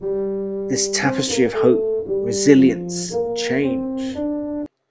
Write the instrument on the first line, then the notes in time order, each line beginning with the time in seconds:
tuba
0.00 G3
1.02 C4
1.29 A#3
1.52 A3
2.07 G3
2.57 F3
3.10 A#3
3.62 C4
4.14 D4